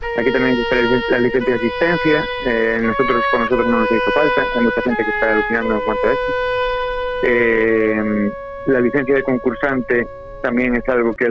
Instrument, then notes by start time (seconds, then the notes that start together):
oboe
0.02 A#4
1.40 B4
2.82 C#5
3.50 B4
4.89 G#4
5.60 B4
7.67 C#5